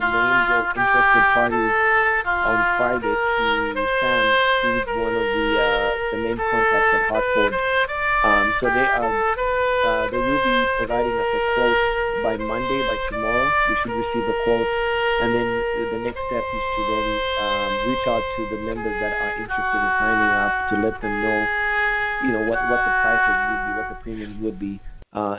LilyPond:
\new Staff \with { instrumentName = "oboe" } { \time 4/4 \tempo 4 = 80 f'4 g'4 a'4 f'4 | ais'4 c''4. ais'4.~ | ais'8 a'4 b'8 c''8 d''4 g'8 | a'8 b'4 c''4 ais'4.~ |
ais'8 c''4 d''4 ais'4.~ | ais'4. c''2~ c''8~ | c''4 gis'4 fis'2 | gis'2 fis'2 | }